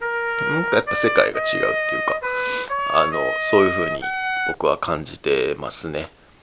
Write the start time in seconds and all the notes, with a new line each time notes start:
0.00 A#4
0.85 D5
1.34 D#5
2.21 B4
2.68 C#5
3.11 D#5
4.01 F#5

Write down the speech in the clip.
なんかやっぱ世界が違うっていうかあのそういう風に僕は感じてますね。